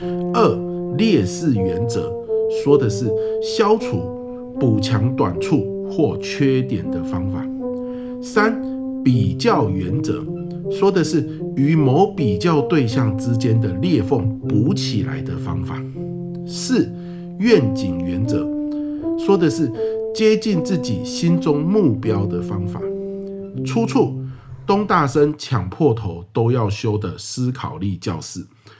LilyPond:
\new Staff \with { instrumentName = "tuba" } { \time 4/4 \tempo 4 = 79 f2 ais4 a8 g8 | a4 b4 c'4 g4~ | g4 c'4 b4 c'4 | c8 d8 dis8 f8 g8 dis8 f8 g8 |
gis8 ais8 c'2 c4~ | c4 f2 c'4 | d'4 e'4 a4 b4 | c'4 f4 g4 c4 | }